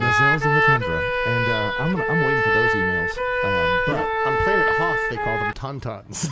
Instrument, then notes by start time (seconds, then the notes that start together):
oboe
0.00 G#4
0.40 A4
0.80 B4
1.96 A4
3.16 B4
3.95 A4
5.15 G#4